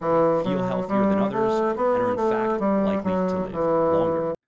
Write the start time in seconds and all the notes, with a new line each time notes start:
0.00 E3
0.43 F#3
0.88 G3
1.32 A3
1.76 B3
2.15 A3
2.59 G3
3.03 F#3
3.52 E3